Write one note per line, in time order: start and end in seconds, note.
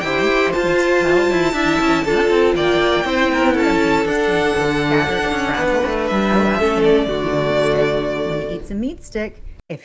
0.00 0.53 E4
0.00 0.53 G4
0.00 1.53 C5
0.00 0.50 G5
0.53 1.54 F4
0.53 1.30 F4
0.53 2.54 A5
1.30 1.53 E4
1.53 1.78 D4
1.53 2.05 E4
1.53 2.03 E5
1.80 2.05 C#4
2.04 2.30 D4
2.04 3.05 F4
2.04 2.55 A4
2.30 2.54 C4
2.54 3.04 A#3
2.54 3.06 D5
2.54 3.57 G5
3.04 3.55 C4
3.04 4.06 E4
3.04 3.31 C5
3.32 3.53 A#4
3.53 4.05 C#4
3.53 5.55 A4
3.53 4.07 A5
4.05 4.56 D4
4.05 6.59 D4
4.05 6.06 F#5
4.56 5.07 D3
5.08 5.32 D4
5.32 5.55 C#4
5.55 5.80 B3
5.55 6.58 B4
5.85 6.10 A3
6.06 6.59 G3
6.06 6.82 E5
6.58 7.06 A3
6.58 7.08 C#4
6.58 7.08 A4
6.83 8.60 D5
7.06 8.58 D3
7.06 8.60 A3
7.06 8.59 F#4